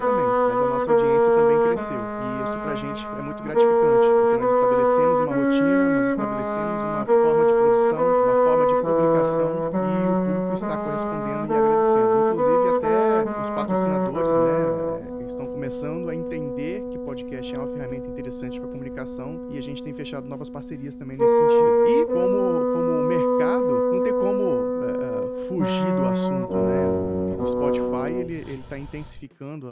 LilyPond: \new Staff \with { instrumentName = "bassoon" } { \time 4/4 \tempo 4 = 68 b4 ais4 gis2 | ais4 b4 cis'4 gis4 | ais4 b4 e4 fis4 | gis4 a4 b8 a8 gis8 fis8 |
e4 b2.~ | b1 | ais4 b2.~ | b4 fis4 fis,4 b,4 | }